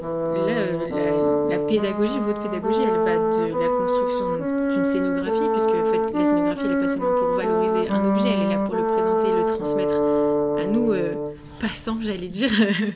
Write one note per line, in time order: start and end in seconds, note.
0.00 0.87 E3
0.89 1.75 D3
1.75 2.61 G#3
2.61 3.48 A3
3.51 4.38 B3
4.38 5.25 C#4
5.25 6.11 A3
6.11 6.55 D4
6.55 6.98 C#4
6.98 7.40 B3
7.40 7.84 A3
7.88 8.70 G3
8.70 9.57 A3
9.58 11.32 D3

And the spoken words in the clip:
là, euh, la, pédagogie, votre pédagogie, elle va de la construction d'une scénographie, puisque la scénographie, elle n'est pas seulement pour valoriser un objet, elle est là pour le présenter, le transmettre à nous euh, passants, j'allais dire.